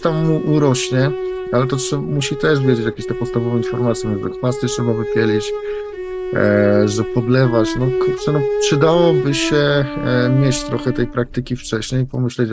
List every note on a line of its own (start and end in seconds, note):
0.00 2.19 F#4
2.19 2.93 G#4
2.98 4.46 F#4
4.46 5.92 G#4
5.92 7.40 F#4
7.43 7.80 E4
7.80 8.17 F#4
8.17 8.90 G#4
8.90 9.26 F#4
9.26 9.63 E4
9.67 11.15 D4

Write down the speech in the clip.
tam mu urośnie, ale to trzeba, musi też wiedzieć jakieś te podstawowe informacje, że chwasty trzeba wypielić, e, że podlewać, no kurczę, no przydałoby się e, mieć trochę tej praktyki wcześniej, pomyśleć